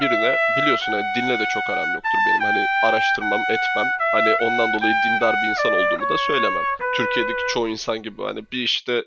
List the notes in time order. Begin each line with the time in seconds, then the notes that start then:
0.00 E5
0.80 F#5
2.03 A5
2.40 G5
3.20 F#5
3.99 E5
4.39 F#5
4.80 G5
5.20 F#5
5.57 D5
5.99 C#5
6.79 B4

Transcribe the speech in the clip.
birine biliyorsun hani dinle de çok aram yoktur benim. Hani araştırmam etmem. Hani ondan dolayı dindar bir insan olduğumu da söylemem. Türkiye'deki çoğu insan gibi hani bir işte